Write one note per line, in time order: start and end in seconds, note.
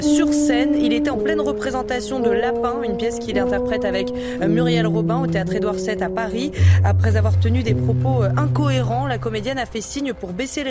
0.00 1.09 D4
1.13 2.18 G#3
2.18 3.27 A#3
3.32 4.39 B3
4.39 5.45 E3
5.45 6.54 F#3
6.56 7.65 F#2
7.67 8.76 B2